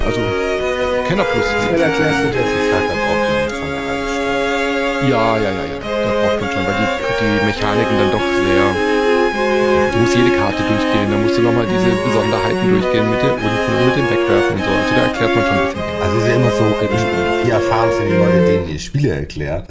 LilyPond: <<
  \new Staff \with { instrumentName = "violin" } { \time 4/4 \tempo 4 = 103 dis''2 f''4 fis''4 | gis''2 f''2~ | f''2 dis''4 f''4 | g''4 gis''2.~ |
gis''1 | ais''2 dis''4 gis''4~ | gis''8 fis''8 gis''4 f''4 dis''4~ | dis''4 f''4 cis''4 c''4 | }
  \new Staff \with { instrumentName = "violin" } { \time 4/4 ais'4 b'2 ais'4 | gis'4 c''4 cis''2~ | cis''2 c''4 cis''4~ | cis''4 dis''4 cis''4 gis'4 |
c''4 cis''4 dis''4 cis''4~ | cis''2 b'4 dis''4 | cis''4 dis''4 cis''4 c''4~ | c''2~ c''8 ais'4 a'8 | }
  \new Staff \with { instrumentName = "viola" } { \time 4/4 fis'2 gis'4 cis'4 | dis'4 gis'2.~ | gis'1 | ais'4 gis'8 fis'8 f'4 dis'8 f'8 |
fis'4 f'4 dis'4 f'4 | fis'2. gis'8 fis'8 | f'4 dis'4 f'8 g'8 gis'4~ | gis'4 f'2. | }
  \new Staff \with { instrumentName = "cello" } { \time 4/4 dis'8 cis'8 b4 ais8 gis8 ais4 | c'4 gis4 cis'2~ | cis'2 gis4 cis'8 c'8 | ais4 c'4 cis'4 c'4 |
gis4 cis'4 c'4 cis'4 | fis8 gis8 ais8 fis8 b4 c'4 | ais4 c'4 cis'4 gis4~ | gis4 a4 ais4 f4 | }
>>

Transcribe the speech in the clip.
Also Kenner Plus. Wie schnell erklärst du das? Ich sage, da braucht man jetzt schon eine halbe Stunde. Ja, ja, ja, ja, ja. Da braucht man schon, weil die, die Mechaniken dann doch sehr. Du musst jede Karte durchgehen, da musst du nochmal diese Besonderheiten durchgehen mit der unten und mit dem Wegwerfen und so. Also da erklärt man schon ein bisschen länger. Also ist ja immer so, halbe Stunde. wie erfahren sind die Leute, denen ihr Spiele erklärt.